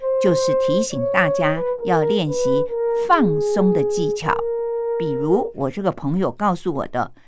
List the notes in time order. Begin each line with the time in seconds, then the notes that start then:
0.00 C5
0.90 C#5
1.56 B4
1.79 A#4
2.27 B4
2.68 A#4
3.10 G#4
4.23 A#4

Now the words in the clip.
就是提醒大家要练习放松的技巧。比如我这个朋友告诉我的。